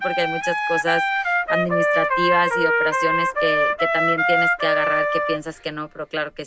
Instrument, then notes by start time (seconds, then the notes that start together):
trumpet
0.00 G5
0.42 G#5
0.85 G5
1.24 F5
1.47 D#5
1.70 D5
2.09 C5
2.50 A#4
2.91 C5
3.35 D5
3.78 E5
4.17 F5
4.59 D5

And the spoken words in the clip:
porque hay muchas cosas administrativas y operaciones que, que también tienes que agarrar que piensas que no, pero claro que